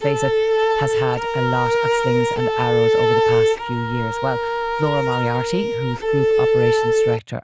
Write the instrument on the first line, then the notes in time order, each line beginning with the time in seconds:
violin
0.01 A4
1.17 A#4
2.37 A4
3.58 A#4
6.01 A4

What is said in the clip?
face it, has had a lot of slings and arrows over the past few years? Well, Laura Moriarty, who's Group Operations Director